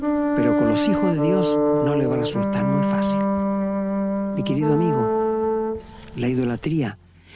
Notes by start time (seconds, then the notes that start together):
0.00 D4
1.15 D3
2.33 G3
4.59 A3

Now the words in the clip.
pero con los hijos de Dios no le va a resultar muy fácil. Mi querido amigo, la idolatría